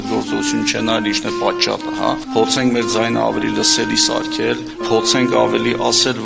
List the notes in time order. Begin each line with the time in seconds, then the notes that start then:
0.00 C4
0.24 D4
0.74 D#4
1.23 F4
1.77 D#4
2.23 C4
2.77 F4
3.26 D#4
4.75 F4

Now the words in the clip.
այդ գործողություն չեն այլ ինչն է պատճառը, հա։ Փորձենք մեր ձայնը ավելի լսելի սարքել, փորձենք ավելի ասել,